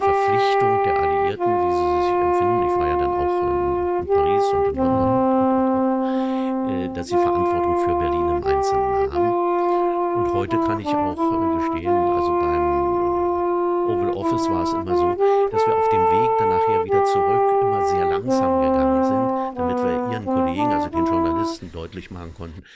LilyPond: \new Staff \with { instrumentName = "saxophone" } { \time 4/4 \tempo 4 = 89 g'2 f'2~ | f'2 g'4 c'4~ | c'2~ c'8 f'4.~ | f'8 g'4 f'2 e'8 |
d'8 e'4 f'2~ f'8~ | f'4 e'4 f'8 g'8 a'4~ | a'4 g'2 c'4~ | c'4 b4 c'8 d'8 e'4 | }